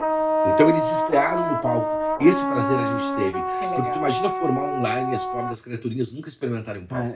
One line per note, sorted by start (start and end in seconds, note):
0.00 1.11 D#4
1.11 1.64 E4
1.64 2.19 D#4
2.22 3.32 C#4
3.32 5.55 F#4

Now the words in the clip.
Então eles estrearam no palco. Esse prazer a gente teve. Porque tu imagina formar online e as pobres das criaturinhas nunca experimentaram um palco.